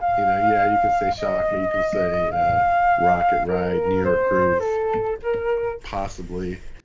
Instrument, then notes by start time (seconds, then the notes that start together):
flute
0.00 F5
1.17 D#5
2.31 F5
3.47 A#4
4.04 C5
4.59 A4
5.22 A#4